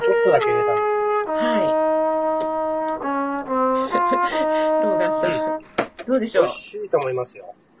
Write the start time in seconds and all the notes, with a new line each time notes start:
0.00 A#4
0.40 G#4
1.26 D#4
3.02 C#4
3.46 C4
3.91 F4
4.31 D#4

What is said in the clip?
ちょっとだけ入れたんですけど。はい。ローガンさん、うんどうでしょう？美味しいと思いますよ。